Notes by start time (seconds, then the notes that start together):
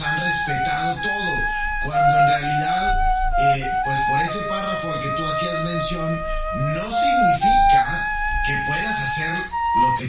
0.02 G#5
0.46 F#5
0.95 G#5
1.91 F5
2.40 F#5
3.31 F5
3.60 F#5
3.83 G#5
4.27 D#5
6.89 F5
7.40 G5
7.83 G#5
9.51 A#5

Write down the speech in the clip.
han respetado todo, cuando en realidad eh, pues por ese párrafo al que tú hacías mención, no significa que puedas hacer lo que